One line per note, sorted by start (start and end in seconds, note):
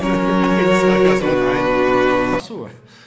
0.00 1.21 F#3
0.00 0.58 C#4
0.00 1.20 A#4
0.00 1.20 C#5
0.58 1.19 F#4
1.20 2.40 B2
1.20 2.40 D4
1.20 2.40 F#4
1.20 2.40 B4